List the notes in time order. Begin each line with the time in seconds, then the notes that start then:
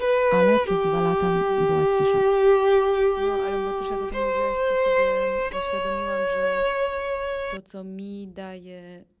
0.00 B4
0.66 G4
4.13 C5
5.51 C#5